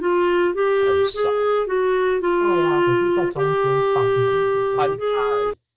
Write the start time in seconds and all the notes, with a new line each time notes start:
0.00 F4
0.54 G4
1.13 G#4
1.66 F#4
2.20 F4
3.35 G4
4.97 G#4